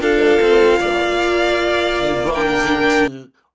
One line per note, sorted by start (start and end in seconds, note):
0.00 0.38 D4
0.00 2.31 F4
0.00 0.79 A4
0.00 2.32 F5
0.41 0.80 C4
0.79 3.08 A#3
0.79 2.32 D5
2.33 3.08 D4
2.33 3.08 A#4
2.33 3.08 G5